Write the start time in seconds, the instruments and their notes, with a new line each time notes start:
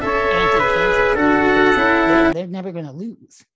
0.00 tuba C#4, cello A4, trumpet C#5, oboe E5
0.58 cello G#4, trumpet B4
1.15 tuba D4, cello F#4, trumpet A4, oboe F#5
1.75 tuba C#4, cello E4